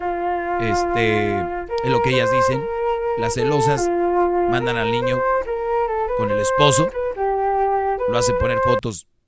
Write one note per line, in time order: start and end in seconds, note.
0.00 1.68 F4
1.68 2.10 A#4
2.11 2.52 C5
2.52 3.36 A#4
3.38 3.76 A4
3.76 4.60 F4
4.60 5.01 A#4
5.01 5.43 C5
5.46 5.87 A#4
5.87 6.07 A4
6.07 6.27 B4
6.27 6.90 C5
6.92 7.13 B4
7.16 7.98 G4
7.98 8.39 B4
8.39 8.79 C5